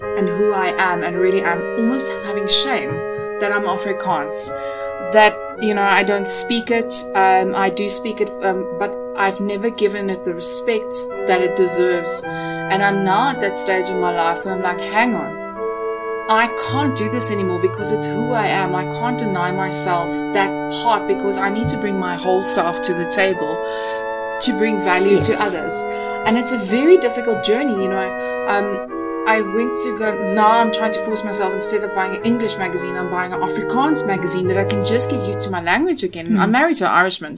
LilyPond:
<<
  \new Staff \with { instrumentName = "trumpet" } { \time 4/4 \tempo 4 = 54 dis''1 | e''4 fis''4 dis''2~ | dis''2 e''4 g''4 | fis''4 e''4 cis''2 |
fis''1 | gis''4 a''4 fis''4 f''4 | fis''4 dis''4 cis''4 dis''4 | b'8 ais'8 b'4 ais'4 gis'4 | }
  \new Staff \with { instrumentName = "horn" } { \time 4/4 c''4 cis''2 c''4 | cis''4 ais'4 b'2~ | b'1~ | b'2 a'2~ |
a'1 | b'4 cis''4 a'4 b'4 | cis''4 b'4 ais'8 gis'8 ais'4 | gis'2 g'4 dis'4 | }
  \new Staff \with { instrumentName = "trombone" } { \time 4/4 gis'4 ais'4 gis'2~ | gis'4 fis'2.~ | fis'2 b4 e'4 | d'4 e'2. |
d'1~ | d'4 e'4 d'8 cis'8 b4 | fis'2 g'8 gis'8 dis'4~ | dis'4 e'8 cis'8 ais8 b16 cis'16 b4 | }
  \new Staff \with { instrumentName = "tuba" } { \time 4/4 gis4 g4 gis2 | cis'4 fis4 b2~ | b2 g8 fis8 e4 | b8 a8 g4 a4 a,4 |
d2 d'4 c'4 | b4 a4 d'4 gis4 | ais4 b4 e'4 g4 | gis4 cis4 dis4 gis,4 | }
>>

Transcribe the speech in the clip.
and who I am and really am almost having shame that I'm Afrikaans, that, you know, I don't speak it. Um, I do speak it, um, but I've never given it the respect that it deserves. And I'm now at that stage in my life where I'm like, hang on. I can't do this anymore because it's who I am. I can't deny myself that part because I need to bring my whole self to the table to bring value to others. And it's a very difficult journey, you know. Um, I went to go, now I'm trying to force myself instead of buying an English magazine, I'm buying an Afrikaans magazine that I can just get used to my language again. I'm married to an Irishman.